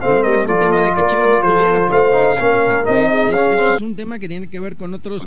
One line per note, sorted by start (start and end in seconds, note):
0.00 0.25 A3
0.00 0.47 C4
0.00 0.22 C5
0.00 0.22 F5
0.22 0.48 G3
0.22 0.45 A#4
0.22 0.46 D#5
0.45 0.96 F3
0.45 2.12 F4
0.45 0.92 A4
0.45 0.71 D5
0.71 0.95 D#5
0.95 1.42 A#3
0.95 1.43 A#4
0.95 1.42 D5
1.42 1.89 F3
1.42 1.89 A4
1.42 1.90 C5
1.89 2.38 A3
1.89 2.37 C5
1.89 2.85 F5
2.12 2.36 D#4
2.37 2.86 A#3
2.37 2.84 C#4
2.37 3.09 A#4
2.84 3.30 C4
2.84 3.32 D#4
2.84 3.32 D#5
3.10 3.79 G#4
3.30 3.78 C#4
3.30 3.56 C#4
3.30 3.79 F5
3.56 3.79 C4